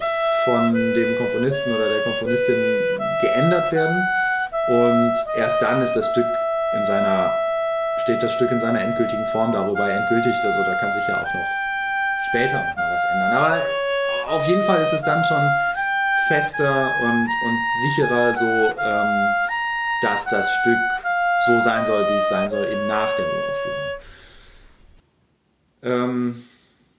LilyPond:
\new Staff \with { instrumentName = "clarinet" } { \time 4/4 \tempo 4 = 80 e''4 b'4 cis''4 b'4 | e''4 fis''4 e''4 dis''4 | e''1~ | e''4 f''2 g''4~ |
g''4 f''4 cis''4 dis''4 | f''4 g''4 gis''4 ais''4 | gis''8 fis''8 f''4 ais''4 fis''4 | f''4 dis''4 cis''2 | }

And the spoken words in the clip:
von dem Komponisten oder der Komponistin geändert werden. Und erst dann ist das Stück in seiner, steht das Stück in seiner endgültigen Form da, wobei endgültig, also da kann sich ja auch noch später noch mal was ändern. Aber auf jeden Fall ist es dann schon fester und, und sicherer so, ähm, dass das Stück so sein soll, wie es sein soll, eben nach der Uraufführung. Ähm,